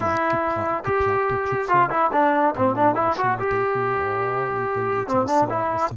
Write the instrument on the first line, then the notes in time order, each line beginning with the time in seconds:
trombone
0.00 E4
0.84 G4
1.68 F4
1.89 E4
2.12 D4
2.55 C4
2.75 D4
2.95 E4
3.17 F#4
3.39 G4
5.07 C4
5.27 D4
5.49 E4